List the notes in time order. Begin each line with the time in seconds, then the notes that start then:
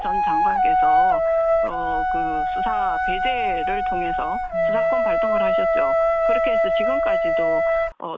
0.00 G#5
0.56 F#5
1.12 E5
1.70 F#5
4.50 E5